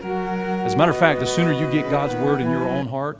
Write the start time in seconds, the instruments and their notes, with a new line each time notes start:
0.00 cello F#3, saxophone F#4, violin A#4, flute F#5
0.82 cello B3, violin B4, flute D#5
1.63 cello B2
1.80 cello C#3
2.02 cello D#3, saxophone B3, flute F#5
2.41 cello E3, saxophone E4, flute G#5
2.62 cello F#3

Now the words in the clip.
As a matter of fact, the sooner you get God's word in your own heart,